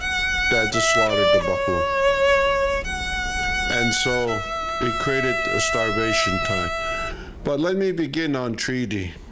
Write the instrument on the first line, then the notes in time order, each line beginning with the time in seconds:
violin
0.00 F#5
0.73 E5
1.09 D5
1.41 C#5
2.84 F#5
4.27 E5